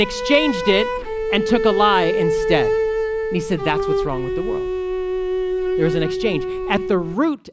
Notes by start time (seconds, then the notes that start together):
0.00 B4
1.04 A4
3.57 G4
4.10 F#4